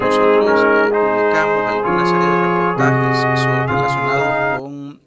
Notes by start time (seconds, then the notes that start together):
0.00 G#3 C4 D#4 G#4
0.44 C#4 A#4
0.89 D#4 G#4 C5
1.82 F3 F4 C#5
2.76 C3 F#4 D#5
3.67 C#3 F4 F5
4.18 D#4